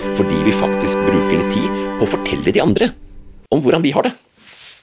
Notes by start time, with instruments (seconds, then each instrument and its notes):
0.00 cello G3, viola D4, violin G4 B4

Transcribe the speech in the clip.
fordi vi faktisk bruker litt tid på å fortelle de andre om hvordan vi har det.